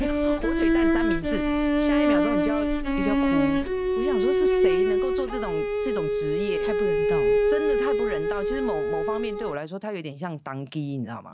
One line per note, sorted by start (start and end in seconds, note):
0.00 0.41 D4
0.42 1.22 E4
1.22 2.83 D4
2.83 3.64 C#4
3.64 5.27 F#4
5.29 9.54 G#4